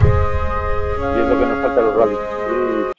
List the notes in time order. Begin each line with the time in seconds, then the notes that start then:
0.00 G#3 G#4 C5 D#5
0.95 C#4 C#5 F5
1.96 G#3 C5 D#5
2.46 F#4